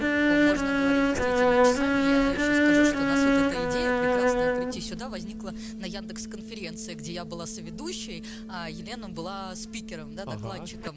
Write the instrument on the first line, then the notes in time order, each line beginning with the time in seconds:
cello
0.00 D4
0.56 C#4
1.19 B3
1.75 C#4
2.36 D4
2.94 C#4
3.53 B3
4.71 A3